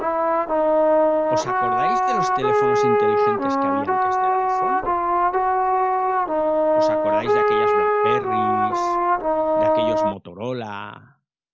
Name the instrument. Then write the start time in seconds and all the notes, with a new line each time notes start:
trombone
0.00 E4
0.48 D#4
1.44 F#4
2.41 G#4
3.38 C#4
3.87 F#4
4.85 F4
5.32 F#4
6.27 D#4
7.25 G#4
8.22 F#4
8.71 F4
9.19 D#4